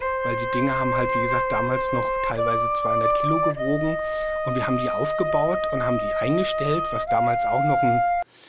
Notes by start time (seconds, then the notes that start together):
0.00 C5
2.36 D5
3.56 D#5
7.06 F5